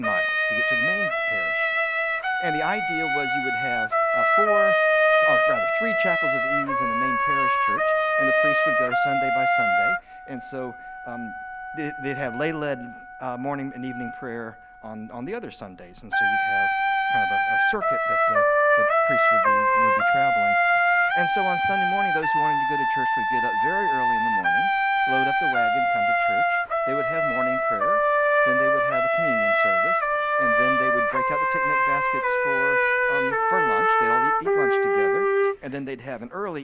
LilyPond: \new Staff \with { instrumentName = "trumpet" } { \time 4/4 \tempo 4 = 54 dis''4 e''4 fis''4. e''8 | dis''4 e''4 cis''4 dis''4 | f''4 fis''2.~ | fis''2~ fis''8 g''4. |
e''8 d''8 e''8 c''8 f''4 g''4 | a''2 g''4 f''4 | e''4 d''4 e''4 d''4 | c''4 b'4 a'4 g'4 | }